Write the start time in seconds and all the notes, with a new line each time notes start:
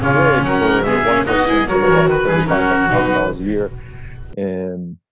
0.00 C#3 C#4 F4 C#5
0.42 F#3 A#4 F#5
0.82 G#3 B3 G#4 E5
1.03 A#3 C#4
1.26 B3 D#4 F#4 D#5
1.46 E4 G#4
1.67 F#3 F#4 A#4 C#5
1.88 E3
2.07 D#3 B4
2.27 E3 E4 G#4
2.40 D#4
2.46 F#3 C#4 F#4 A#4
2.89 B2 D#4 B4